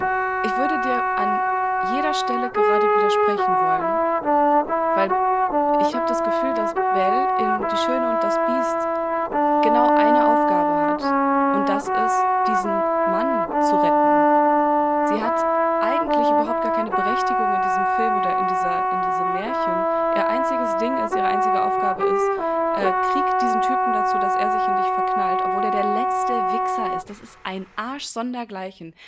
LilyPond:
\new Staff \with { instrumentName = "trombone" } { \time 4/4 \tempo 4 = 71 fis'2. gis'4 | fis'8 e'8 d'8 e'8 fis'8 d'8 e'4 | fis'4 e'2 d'4~ | d'4 cis'4 fis'4 e'4 |
d'2 e'4 d'8 e'8 | fis'2. e'4~ | e'4 fis'4 g'8 e'8 fis'4~ | fis'1 | }